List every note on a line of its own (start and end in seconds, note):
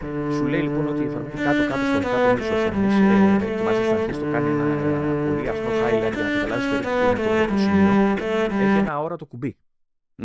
0.01 1.37 D3
1.37 1.70 D4
1.70 2.03 C#4
2.03 2.37 B3
2.39 2.72 A3
2.72 3.40 G3
3.40 4.08 A3
4.11 5.45 D3
5.45 6.13 A3
6.14 6.48 D4
6.50 6.83 C#4
6.83 7.16 B3
7.16 7.48 A3
7.48 8.17 G3
8.19 8.50 A3
8.50 8.84 G3